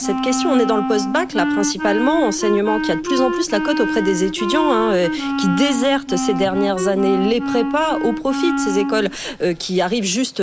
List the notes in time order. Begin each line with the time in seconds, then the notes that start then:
0.00 C4
1.31 D4
1.75 D#4
2.38 F4
2.62 D#4
3.02 F4
3.47 D#4
4.35 F4
4.99 D#4
5.16 C#4
6.05 C4
6.48 C#4
6.72 F#4
6.92 C4
7.34 C#4
7.78 D#4
8.25 C#4